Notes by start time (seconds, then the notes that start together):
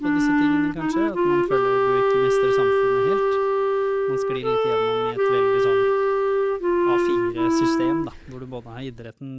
0.00 D4
0.76 D#4
0.91 E4
1.13 F4
1.47 G4
4.41 A4
5.15 G4
6.60 F4
7.33 E4